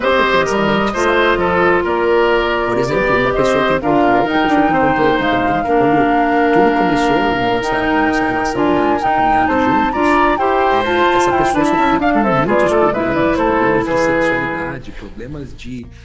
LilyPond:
<<
  \new Staff \with { instrumentName = "flute" } { \time 4/4 \tempo 4 = 130 dis''1 | d''2.~ d''16 dis''8.~ | dis''16 f''4 g''2 f''8.~ | f''1~ |
f''8 g''2 gis''4 g''8~ | g''8 a''4 ais''4 g''4 a''8~ | a''8 g''8 a''4 f''8 e''8 d''4 | e''8 d''8 c''4 b'2 | }
  \new Staff \with { instrumentName = "oboe" } { \time 4/4 c''4 ais'4 c''4 a'4 | ais'2~ ais'16 d''4 c''8.~ | c''16 ais'2 c''4.~ c''16~ | c''16 ais'2.~ ais'8.~ |
ais'1~ | ais'8 c''4 d''4 c''4.~ | c''4 b'16 e''8. f''16 a'8. gis'8 a'8 | b'4 a'4 gis'2 | }
  \new Staff \with { instrumentName = "clarinet" } { \time 4/4 g'2 f'2~ | f'2~ f'16 g'4.~ g'16~ | g'16 f'4 dis'2~ dis'8.~ | dis'16 d'2.~ d'8.~ |
d'8 dis'2 f'4 dis'8~ | dis'4. f'4 g'4 f'8~ | f'4 e'4 d'8 a'8 f'4 | e'1 | }
  \new Staff \with { instrumentName = "bassoon" } { \time 4/4 c'4 g4 a4 f4 | ais2~ ais16 b4 c'8.~ | c'16 d'4 dis'8 d'8 c'8 ais8 gis8.~ | gis16 ais2.~ ais8.~ |
ais8 dis'2 d'4 dis'8~ | dis'8 c'4 d'4 e'4 f'8~ | f'8 e'8 d'8 cis'8 d'8 c'8 b8 a8 | gis8 e8 a4 e2 | }
>>